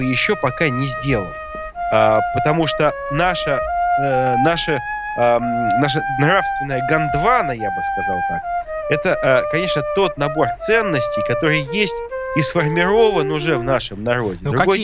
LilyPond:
\new Staff \with { instrumentName = "flute" } { \time 4/4 \tempo 4 = 139 dis''1 | f''2 dis''8 cis''4 dis''8~ | dis''8 f''4 g''4 gis''4.~ | gis''8 f''4 g''2 f''8~ |
f''4. g''2 f''8 | dis''8 d''8 dis''8 d''2 dis''8 | f''8 e''8 d''4. c''8 ais'4 | c''4 a'4 g'4 f'4 | }